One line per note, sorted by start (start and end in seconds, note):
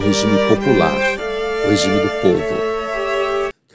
0.00 1.17 G3
0.00 1.17 G4
0.00 0.56 A#4
0.00 0.58 D5
0.60 1.16 C5
0.60 1.18 G5
1.16 3.51 A3
1.16 2.93 A4
1.16 2.33 D5
1.16 2.35 F5
2.35 3.51 C#5
2.35 3.51 E5
2.93 3.51 G4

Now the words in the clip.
regime popular, o regime do povo, que